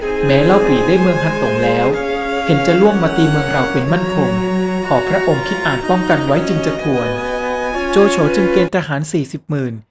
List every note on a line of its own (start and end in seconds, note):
0.00 0.96 C4
0.00 0.97 D#4
0.00 0.95 G#4
0.00 1.93 G#5
0.95 1.93 G#3
0.95 2.90 G#4
0.95 1.92 C5
1.93 2.90 C#4
1.93 5.80 C#5
1.93 2.86 F5
2.86 3.87 A#3
2.86 3.85 C#4
2.86 3.83 F#5
3.85 4.82 F#3
3.85 7.73 F#4
3.85 6.78 A#5
4.82 5.30 F#4
5.30 5.78 F4
5.81 6.29 D#4
5.81 7.73 D#5
6.30 6.79 C#4
6.79 7.74 B3
6.79 8.68 G#5
7.73 8.68 C#4
7.73 8.68 F4
7.73 8.22 C#5
8.24 8.68 B4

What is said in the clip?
แม้เล่าปีได้เมืองฮันตงแล้วเห็นจะล่วงมาตีเมืองเราเป็นมั่นคงขอพระองค์คิดอ่านป้องกันไว้จึงจะควรโจโฉจึงเกณฑ์ทหารสี่สิบหมื่น